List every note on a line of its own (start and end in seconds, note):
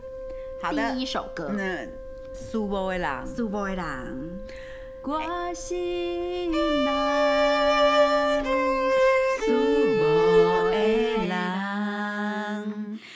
0.00 6.52 C5
6.52 8.40 D5
8.44 9.38 C5
9.40 11.25 A4